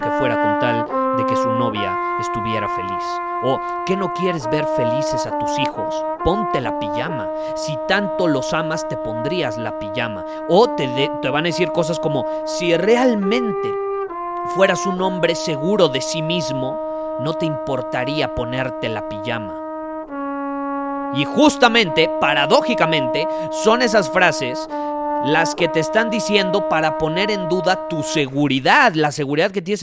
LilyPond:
\new Staff \with { instrumentName = "trombone" } { \time 4/4 \tempo 4 = 68 d'4 c'4 f'2~ | f'4 dis'4 d'8 dis'8 f'8 d'8 | dis'1 | d'4 dis'2 g'4 |
f'4 dis'2.~ | dis'2~ dis'8. cis'4~ cis'16~ | cis'8. dis'2.~ dis'16 | d'4 dis'2. | }